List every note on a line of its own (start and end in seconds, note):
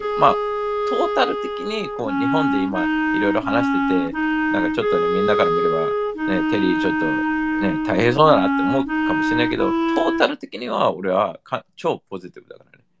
0.00 2.04 G#4
2.04 2.71 C#4
2.71 3.39 D#4
3.42 4.10 C#4
4.11 4.78 D#4
4.78 6.14 G#4
6.14 8.19 D#4
8.22 8.85 C#4
8.85 9.54 D#4
9.55 10.23 E4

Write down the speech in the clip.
まあ、トータル的に、こう、日本で今、いろいろ話してて、なんかちょっとね、みんなから見れば、ね、テリーちょっと、ね、大変そうだなって思うかもしれないけど、トータル的には俺はか超ポジティブだからね。